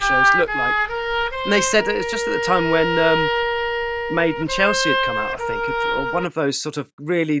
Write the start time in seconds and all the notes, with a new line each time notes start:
0.00 G4
0.47 G#4
0.88 A#4
1.31 C5
1.77 A#4
4.47 C5
5.39 A#4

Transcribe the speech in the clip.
shows look like. And they said it was just at the time when um, Made in Chelsea had come out, I think, or one of those sort of really